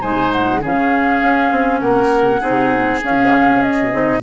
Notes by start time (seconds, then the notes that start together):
0.00 G#3 D#4 C5 G#5
0.32 F#5
0.61 C#3 C#4 G#4 F5
1.21 C#4
1.51 C4
1.80 A#3 A#4 F#5
2.40 C4 D#4 G#4
3.01 C#4 F5
3.62 D#5
3.91 C4 D#4